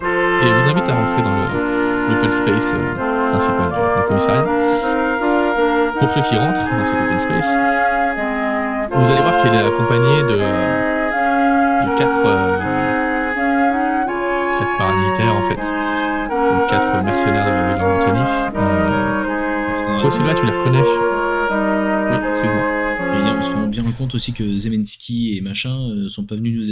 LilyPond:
<<
  \new Staff \with { instrumentName = "flute" } { \time 4/4 \tempo 4 = 81 c''4 a'4 ais'2 | c''4 d''8 dis''8 f''2 | fis''4 gis''4 f''4 dis''4 | f''4 cis''4 dis''4 f''4 |
fis''2 f''8 fis''8 gis''4 | ais''4 gis''4 fis''4 f''4~ | f''4 dis''8 cis''8 c''2 | cis''4 dis''4 c''4 cis''4 | }
  \new Staff \with { instrumentName = "oboe" } { \time 4/4 a'4 f'2.~ | f'2 ais'2~ | ais'4 gis'2. | c''4 ais'4 gis'2 |
ais'4 gis'2 cis''4~ | cis''4 c''4 ais'4 gis'4 | cis''8 c''8 ais'4 gis'4 a'4 | ais'2 gis'2 | }
  \new Staff \with { instrumentName = "clarinet" } { \time 4/4 f'4 c'4 d'2 | c'4 ais8 c'8 d'8 dis'8 f'8 d'8 | dis'2 cis'4 c'4 | f'2 dis'4 cis'4~ |
cis'4 dis'4 cis'8 dis'8 f'4 | fis'8 f'8 dis'4 cis'8 dis'8 f'8 dis'8 | cis'4 dis'2 f'4~ | f'4 dis'2 cis'4 | }
  \new Staff \with { instrumentName = "bassoon" } { \time 4/4 f2 ais,2 | a4 ais4. c'8 d'8 ais8 | dis'4 c'4 cis'4 gis4 | a4 ais4 c'4 cis'4 |
ais4 c'4 cis'4 cis4 | fis4 gis4 ais8 c'8 cis'8 c'8 | ais8 gis8 g4 gis4 f4 | ais8 gis8 g4 gis4 f4 | }
>>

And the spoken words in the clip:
Et je vous invite à rentrer dans l'open space euh, principal du, du commissariat. Pour ceux qui rentrent dans cet open space, vous allez voir qu'elle est accompagnée de, euh, de quatre, euh, quatre paramilitaires en fait. Donc quatre mercenaires de la Weyland Yutani. Euh, toi. Sylvain, tu les reconnais? Oui, excuse-moi. On se rend bien compte aussi que Zelensky et machin euh, sont pas venus nous